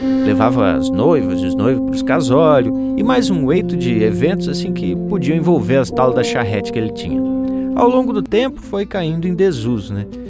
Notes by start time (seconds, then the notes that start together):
0.00 C4
3.49 F3
5.91 A#3
7.07 C4